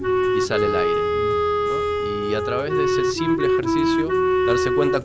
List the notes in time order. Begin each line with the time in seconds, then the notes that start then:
0.00 F#4
0.49 G#4
2.66 F#4
3.15 E4
3.37 F#4
3.62 E4
4.05 F#4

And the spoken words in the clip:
y sale el aire y a través de ese simple ejercicio darse cuenta